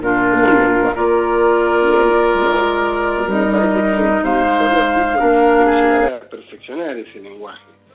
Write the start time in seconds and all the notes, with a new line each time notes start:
0.00 A#2 D4 F4 A#4
0.94 A#3 F4 A#4 D5
2.34 G#3
3.27 G3 D#4 D#5
4.22 G#3 C5 F5
5.16 A#3 D4 A#4
5.65 G#4